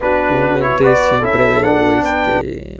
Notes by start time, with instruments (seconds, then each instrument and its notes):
0.00 tuba B3, trombone D4, horn F#4, trumpet B4
0.60 trombone E4, trumpet C#5
0.81 trombone F#4, horn B4, trumpet D5
1.18 tuba C#4, trombone E4, horn A4, trumpet E5
1.63 tuba D4, trombone D4, trumpet F#5
2.02 tuba B3, horn B4, trumpet G5